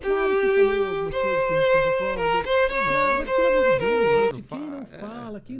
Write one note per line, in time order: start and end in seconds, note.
0.03 1.11 G4
1.11 2.16 C5
2.16 2.43 A#4
2.45 2.69 C5
2.69 3.23 C#5
3.27 3.79 C5
3.79 4.31 A#4